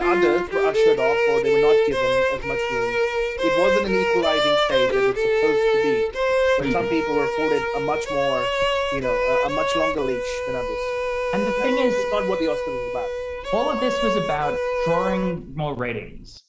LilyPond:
\new Staff \with { instrumentName = "violin" } { \time 4/4 \tempo 4 = 125 f'4 g'8 a'8 ais'4 a'4 | c''4 ais'2 c''4 | ais'8. d''4 c''8 g'8 a'4~ a'16~ | a'8. c''4 ais'2~ ais'16~ |
ais'8. cis''2 b'4 cis''16~ | cis''8. b'2.~ b'16~ | b'1 | cis''2 b'2 | }